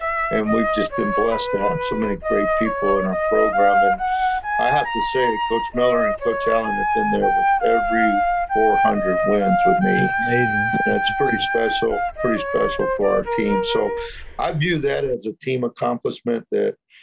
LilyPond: \new Staff \with { instrumentName = "flute" } { \time 4/4 \tempo 4 = 136 e''4 dis''4 cis''4 b'4~ | b'4 dis''4 cis''4 dis''4 | f''4 fis''4 gis''4 ais''4~ | ais''4 dis''4 cis''4 gis''4~ |
gis''16 g''4 f''2 g''8.~ | g''16 dis''4 f''4 g''4.~ g''16~ | g''2. f''8 dis''8 | cis''4 c''8 d''8 ais'2 | }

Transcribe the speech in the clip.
And we've just been blessed to have so many great people in our program. And I have to say, Coach Miller and Coach Allen have been there with every 400 wins with me. It's amazing. That's pretty special, pretty special for our team. So I view that as a team accomplishment that